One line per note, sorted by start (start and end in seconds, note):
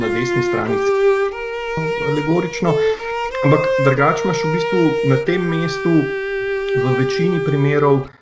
0.00 0.64 F4
0.67 1.31 G4
1.31 2.63 A#4
2.64 2.97 A4
2.98 3.31 A#4
3.31 3.96 C5
3.96 5.25 A#4
5.25 8.05 G4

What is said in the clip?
na desni strani, alegorično. Ampak drugače imaš v bistvu na tem mestu v večini primerov